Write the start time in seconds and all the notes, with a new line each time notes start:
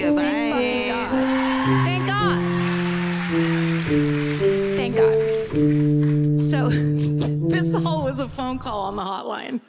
0.00 D4
0.52 B3
1.10 C4
1.64 C3
2.19 F3
3.29 E3
3.87 D3
4.38 G3
4.92 A3
5.52 D3
7.40 E3